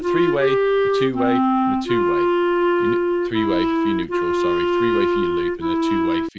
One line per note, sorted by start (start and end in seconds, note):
0.00 0.37 F4
0.37 1.11 G4
1.11 1.85 C4
1.85 3.30 F4
3.30 4.04 E4
4.08 5.56 F4
5.58 6.29 E4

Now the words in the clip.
a three-way, a two-way, and a two-way. You three-way for your neutral, sorry, three-way for your loop, and a two-way for